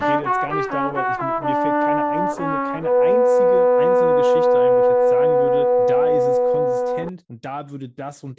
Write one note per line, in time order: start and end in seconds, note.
0.00 0.22 D4
0.25 0.48 F#4
0.50 0.70 G4
0.70 0.93 C#4
0.95 1.19 F#4
1.19 1.42 E4
1.42 2.36 D4
2.36 2.81 C#4
2.81 7.06 B3